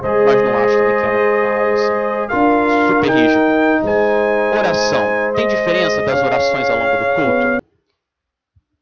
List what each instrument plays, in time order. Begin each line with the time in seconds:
0.00 tuba G#3, trombone G#4, horn C5, trumpet D#5
2.28 tuba D4, trombone F4, horn A#4, trumpet F5
3.05 tuba D#4, trombone D#4, trumpet G5
3.82 tuba G#3, horn C5, trumpet G#5
5.33 trombone G#4, trumpet D#5
6.09 tuba C#4, horn C#5, trumpet F5
7.24 tuba B3